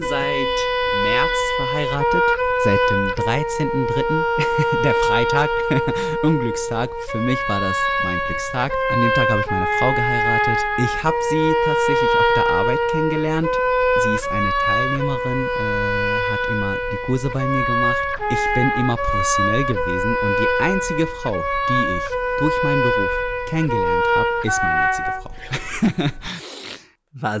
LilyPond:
\new Staff \with { instrumentName = "oboe" } { \time 4/4 \tempo 4 = 76 b'2~ b'8 ais'8 b'4 | ais'1~ | ais'4 cis''2 c''4 | gis'2 ais'2~ |
ais'4 b'4 cis''4 b'4~ | b'2 cis''4 gis'4 | cis''4 b'2 cis''4 | b'2 ais'4 fis'4 | }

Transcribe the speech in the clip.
seit März verheiratet. Seit dem 13.3., der Freitag, Unglückstag. Für mich war das mein Glückstag. An dem Tag habe ich meine Frau geheiratet. Ich habe sie tatsächlich auf der Arbeit kennengelernt. Sie ist eine Teilnehmerin, äh, hat immer die Kurse bei mir gemacht. Ich bin immer professionell gewesen und die einzige Frau, die ich durch meinen Beruf kennengelernt habe, ist meine jetzige Frau. War